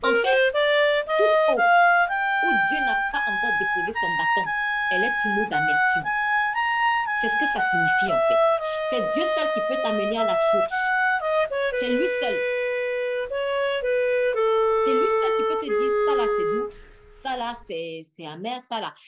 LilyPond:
\new Staff \with { instrumentName = "clarinet" } { \time 4/4 \tempo 4 = 115 ais'8 c''8 d''4 dis''4 f''4 | g''2 gis''4. ais''8~ | ais''8 gis''2 fis''4 gis''8~ | gis''8 ais''4 gis''4 fis''4 e''8~ |
e''8 dis''2. e''8~ | e''8 fis''4 dis''8 cis''8 b'4.~ | b'4. cis''4 b'4 a'8~ | a'2 gis'2 | }